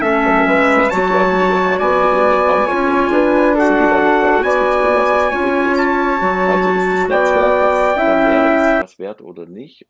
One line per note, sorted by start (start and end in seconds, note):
0.00 0.44 A3
0.00 0.89 C#4
0.00 0.46 A4
0.00 0.89 E5
0.46 0.90 G#3
0.46 0.90 B4
0.89 1.80 F#3
0.89 2.66 F#4
0.89 1.78 C#5
0.89 1.77 A5
1.78 2.68 B3
1.78 2.66 D5
1.78 3.55 G#5
2.66 3.09 C#4
2.66 3.55 F4
2.66 3.10 C#5
3.09 4.42 D4
3.09 3.54 B4
3.54 5.31 F#4
3.54 4.43 A4
3.54 4.42 F#5
4.42 5.31 B3
4.42 5.30 D5
4.42 5.75 G#5
5.30 6.21 C#4
5.30 6.17 F4
5.30 7.06 C#5
5.77 7.09 A5
6.17 7.09 F#3
6.17 7.94 F#4
7.10 7.95 B3
7.10 7.97 D5
7.10 8.82 G5
7.95 8.82 C#4
7.95 8.82 E4
7.95 8.82 E5